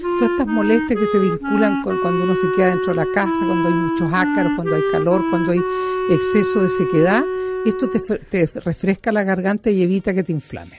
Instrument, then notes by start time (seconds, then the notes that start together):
clarinet
0.00 F4
0.43 D#4
0.92 G#4
1.39 C#4
1.86 F#4
3.21 E4
4.13 D4
4.62 G4
5.07 E4
5.53 F#4